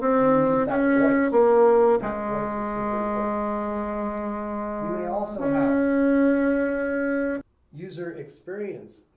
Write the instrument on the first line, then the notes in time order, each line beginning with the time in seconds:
bassoon
0.00 C4
0.68 C#4
1.31 A#3
2.01 G#3
5.37 C#4